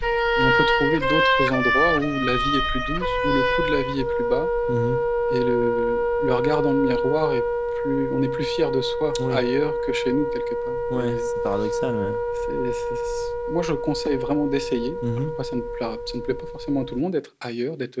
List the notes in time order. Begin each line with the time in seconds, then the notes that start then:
0.02 A#4
1.00 C5
1.52 D5
2.00 D#5
3.00 B4
3.96 A#4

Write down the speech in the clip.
Et on peut trouver d'autres endroits où la vie est plus douce, où le coût de la vie est plus bas, mhm. et le, le regard dans le miroir est on est plus fier de soi ailleurs que chez nous quelque part. Ouais, c'est paradoxal. Moi, je conseille vraiment d'essayer. Mhm. ça ne, plaît, ça ne plaît pas forcément à tout le monde d'être ailleurs, d'être